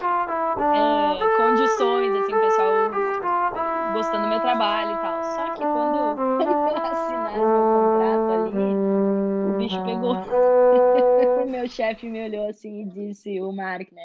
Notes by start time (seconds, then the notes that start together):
0.00 F4
0.27 E4
0.58 D4
1.19 A4
1.78 G4
2.31 A4
2.92 G4
3.22 F4
3.55 E4
5.59 D4
6.16 C4
6.44 D4
6.72 E4
7.35 A3
8.51 G3
9.68 F#3
10.30 B3